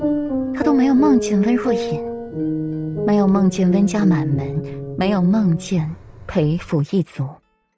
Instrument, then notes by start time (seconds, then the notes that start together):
tuba
0.00 D4
0.28 C4
0.61 A#3
0.98 G#3
1.64 A#3
2.32 D#3
2.95 G#3
3.33 F#3
3.67 F3
3.98 D#3
4.34 C#3
5.01 F#3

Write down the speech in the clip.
他都没有梦见温若隐，没有梦见温家满门，没有梦见裴府一族，